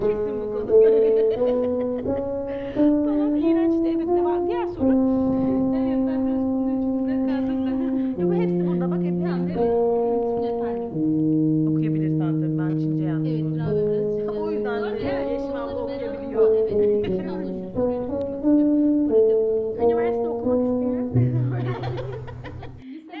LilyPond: \new Staff \with { instrumentName = "tuba" } { \time 4/4 \tempo 4 = 88 gis4 a4 b4 cis'4 | d'4 e'4 f'4 c'4~ | c'1 | f2 ais2 |
dis1 | gis2 cis'2 | a8 gis8 fis4 b8 cis'8 d'4 | a4 ais4 b4 b,4 | }